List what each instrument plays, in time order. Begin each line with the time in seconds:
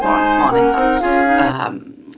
0.00 bassoon G#3, clarinet D#4, oboe C5, flute G#5
0.48 bassoon A#3, clarinet C#4, oboe A#4, flute F#5
0.75 bassoon C4, clarinet D#4
0.99 bassoon C#4, clarinet F4, oboe G#4, flute F5
1.25 clarinet D#4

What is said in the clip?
vaan, vaan että Ähm,